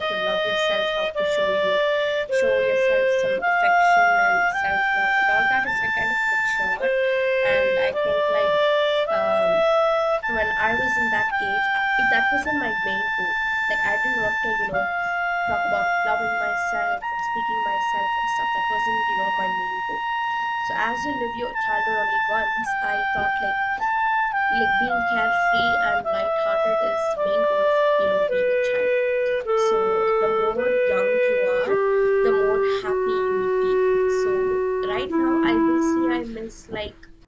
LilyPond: \new Staff \with { instrumentName = "clarinet" } { \time 4/4 \tempo 4 = 53 dis''4 d''4 c''4 f''4 | g''4 a''4 c''4 d''4 | e''4 a''4 g''4 a''4~ | a''4 f''2 ais''4~ |
ais''2. a''4 | g''4 a''8 g''8 f''4 e''4 | d''4 b'4 a'4 b'4 | g'4 fis'2 e'4 | }